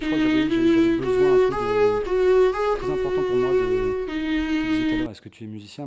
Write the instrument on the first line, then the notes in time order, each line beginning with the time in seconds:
viola
0.01 D#4
0.49 E4
1.03 F#4
1.51 G#4
2.05 F#4
2.53 G#4
2.81 F#4
4.07 D#4